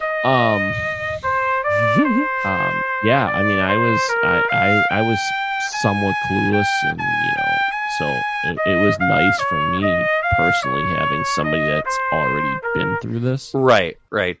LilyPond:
\new Staff \with { instrumentName = "trumpet" } { \time 4/4 \tempo 4 = 147 dis''2. c''4 | d''4 c''2. | d''4 c''4 ais'4 f''4 | g''2 gis''2 |
g''4 gis''4 g''4 gis''4~ | gis''4 dis''4 f''4 cis''4 | dis''4 f''4 cis''2 | dis''4 c''2 ais'4 | }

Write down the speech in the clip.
Um, um, yeah. I mean, I was, I, I, I was somewhat clueless, and you know, so it, it was nice for me personally having somebody that's already been through this. right, right.